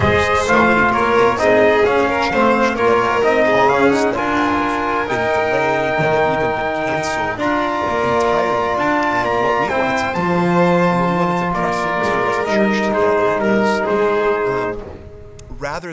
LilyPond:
<<
  \new Staff \with { instrumentName = "trumpet" } { \time 4/4 \tempo 4 = 130 dis''4 f''4 cis''4 dis''4 | f''2 cis''4 dis''4 | f''8 fis''8 gis''2 g''4~ | g''1 |
ais''2. a''4 | ais''4 g''4 a''2~ | a''4 d''2 dis''4 | c''4 ais'4 c''2 | }
  \new Staff \with { instrumentName = "violin" } { \time 4/4 c''2 ais'4 gis'4~ | gis'8 ais'8 c''4 ais'4. gis'8~ | gis'4 ais'2.~ | ais'1 |
d''1~ | d''4 c''2.~ | c''4 ais'2. | gis'4 ais'4 gis'2 | }
  \new Staff \with { instrumentName = "trombone" } { \time 4/4 gis'4 f'2 dis'4 | cis'4 c'4 f'4 dis'4 | cis'8 dis'8 f'2 dis'4~ | dis'1 |
f'1~ | f'4 e'4 f'2~ | f'2. dis'4~ | dis'1 | }
  \new Staff \with { instrumentName = "double bass" } { \time 4/4 gis4 a4 ais4 c'4 | cis'4 a4 ais4 c'4 | cis'4 d'2 dis'4~ | dis'4 dis2 dis'4 |
d'4 ais2 d'4 | ais4 c'4 f2~ | f4 ais4 gis4 g4 | gis4 g4 gis2 | }
>>